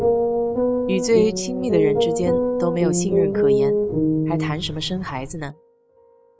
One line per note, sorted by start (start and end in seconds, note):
0.00 0.55 A#3
0.55 1.11 B3
1.14 1.68 F#3
1.68 1.95 G#3
1.95 2.23 A#3
2.25 2.79 B3
2.79 3.07 F3
3.10 3.32 G3
3.32 3.88 G#3
3.92 4.48 D#3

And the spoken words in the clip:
与最亲密的人之间都没有信任可言，还谈什么生孩子呢？